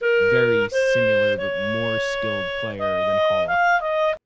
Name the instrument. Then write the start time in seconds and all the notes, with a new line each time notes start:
clarinet
0.01 A#4
0.71 C5
1.37 C#5
2.79 D#5
3.47 F5
3.80 D#5